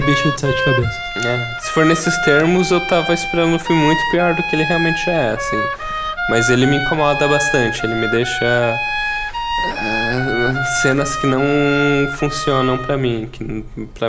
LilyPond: \new Staff \with { instrumentName = "oboe" } { \time 4/4 \tempo 4 = 148 cis''4 c''4 f''2 | dis''4 f''4 g''2~ | g''4 ais''4~ ais''16 gis''4.~ gis''16~ | gis''4~ gis''16 cis''4 dis''4 f''8.~ |
f''16 fis''4 gis''2 f''8.~ | f''16 fis''4 gis''4.~ gis''16 ais''4 | gis''4 fis''4 f''4 dis''4 | f''2 dis''2 | }